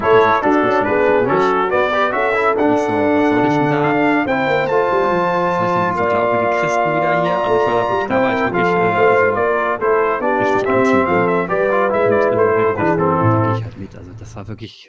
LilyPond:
<<
  \new Staff \with { instrumentName = "trumpet" } { \time 4/4 \tempo 4 = 141 cis''4 a'4 b'4 a'4 | d''4 e''4 fis''2~ | fis''4 f''4 g''4 a''4~ | a''2 f''2~ |
f''4 ais''2 g''4 | f''2 d''4 c''4 | d''4 e''4 f''8 e''8 d''4 | e''8 d''8 c''4 b'8 a'4. | }
  \new Staff \with { instrumentName = "horn" } { \time 4/4 a'4 fis'4 gis'4 fis'4~ | fis'8 b'8 a'2.~ | a'2 c''2~ | c''2 d''2~ |
d''2. c''8 ais'8 | a'4 c''4 ais'4 a'4 | g'2 a'4 b'4~ | b'4. a'8 gis'4 e'4 | }
  \new Staff \with { instrumentName = "trombone" } { \time 4/4 e'4 d'2 cis'4 | b8 g'8 fis'8 e'8 d'2~ | d'2 e'4 f'4~ | f'1~ |
f'2. e'4 | f'2. e'4 | d'4 c'2 g'8 f'8 | e'2 d'8 c'4. | }
  \new Staff \with { instrumentName = "tuba" } { \time 4/4 a4 d'8 cis'8 b4 fis4 | b4 cis'4 d'2 | d4 d'4 c'8 ais8 a8 g8 | f2 ais2~ |
ais4. a8 ais8 g8 c'4 | f4 a4 ais4 a4 | b4 c'4 f4 g4 | gis4 a4 e4 a,4 | }
>>